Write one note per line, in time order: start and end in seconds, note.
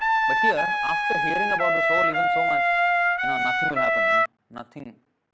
0.00 0.53 A5
0.56 1.59 G#5
1.59 2.12 E5
2.13 3.18 F5
3.18 3.71 F#5
3.75 4.26 E5